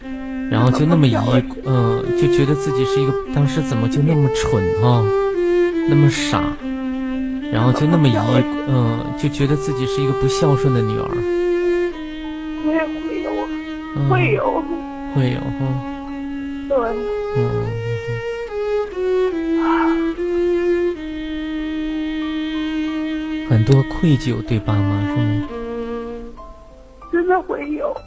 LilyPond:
\new Staff \with { instrumentName = "viola" } { \time 4/4 \tempo 4 = 73 c'2 g'8 f'8 g'4 | c'4 a'4 g'8 f'8 e'8 d'8 | c'4 d'2~ d'8 g'8~ | g'4. f'4 dis'4.~ |
dis'4. cis'2~ cis'8~ | cis'8 gis'4 ais'4 gis'8 fis'8 e'8~ | e'8 f'4 dis'2~ dis'8~ | dis'2 d'4 ais4 | }